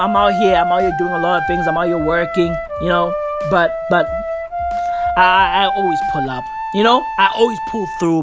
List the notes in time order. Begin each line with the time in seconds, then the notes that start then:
0.00 F5
0.89 G5
1.78 E5
2.68 D5
3.59 E5
4.49 F5
5.37 G5
6.29 A5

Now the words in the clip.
I'm out here. I'm out here doing a lot of things. I'm out here working, you know? But but I I always pull up. You know? I always pull through,